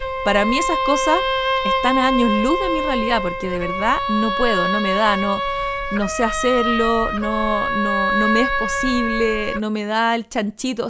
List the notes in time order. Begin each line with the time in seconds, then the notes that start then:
0.00 C5
3.59 C#5
6.01 D#5
7.21 C#5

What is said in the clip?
Para mí esas cosas están a años luz de mi realidad porque de verdad no puedo, no me da, no, no sé hacerlo, no, no, no me es posible, no me da el chanchito, o